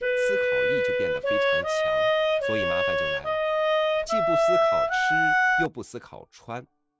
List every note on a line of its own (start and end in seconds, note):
0.01 1.22 B4
1.23 1.63 C#5
1.63 2.41 D#5
2.41 3.22 C#5
3.23 4.04 D#5
4.08 4.89 E5
4.89 5.66 F#5